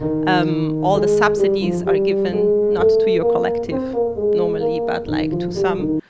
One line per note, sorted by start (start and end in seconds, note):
0.00 0.90 D#3
0.93 1.37 G#3
1.37 1.60 G3
1.61 1.84 F3
1.85 2.31 G3
2.31 2.78 G#3
2.78 3.21 A3
3.21 3.67 A#3
3.71 3.93 C4
3.93 4.16 A#3
4.16 4.59 G#3
4.59 5.06 A#3
5.07 5.30 D#3
5.31 5.54 F3
5.54 5.78 G3
5.79 6.00 D#3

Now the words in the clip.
um, all the subsidies are given not to your collective normally, but like to some